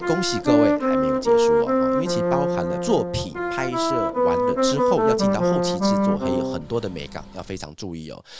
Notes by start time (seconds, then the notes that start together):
0.00 F4
0.44 D4
0.79 C4
1.24 A#3
1.65 C4
2.03 F3
3.34 F4
3.71 E4
4.13 B3
4.55 C4
4.75 B3
4.95 A3
5.18 G3
5.37 F3
5.79 G3
6.18 C3